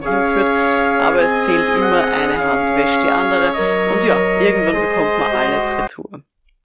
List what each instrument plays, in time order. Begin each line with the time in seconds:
0.00 bassoon C#4, trombone G#4, oboe C#5, trumpet F5
1.16 bassoon C4, oboe D#5, trumpet G#5
1.81 trumpet F#5
2.37 bassoon C#4, oboe C#5, trumpet F5
3.53 bassoon F#3, trombone A#4, trumpet D#5
4.73 bassoon G#3, trombone G#4, oboe C5
5.31 trombone F#4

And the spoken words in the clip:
hinführt, aber es zählt immer eine Hand wäscht die andere und ja, irgendwann bekommt man alles retour.